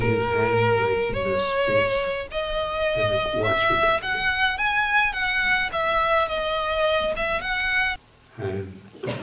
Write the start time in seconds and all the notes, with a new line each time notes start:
0.00 A#4
1.13 C#5
2.31 D#5
3.43 E5
4.02 F#5
4.58 G#5
5.12 F#5
5.72 E5
6.28 D#5
7.16 E5
7.41 F#5